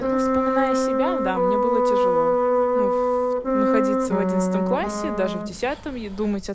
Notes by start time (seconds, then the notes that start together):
0.00 C4
1.33 B3
3.44 C4
4.09 F#3
4.81 G#3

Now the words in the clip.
ну, вспоминая себя, да, мне было тяжело. Ну, находиться в одиннадцатом классе, даже в десятом, и думать о